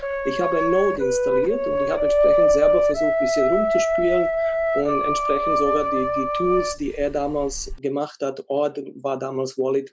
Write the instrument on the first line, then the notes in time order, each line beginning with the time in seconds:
flute
0.00 C#5
0.98 B4
1.47 C#5
1.96 D5
2.93 E5
4.84 D5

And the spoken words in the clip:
Ich habe ein Node installiert und ich habe entsprechend selber versucht, ein bisschen rumzuspielen und entsprechend sogar die, die Tools, die er damals gemacht hat, Ord war damals Wallet,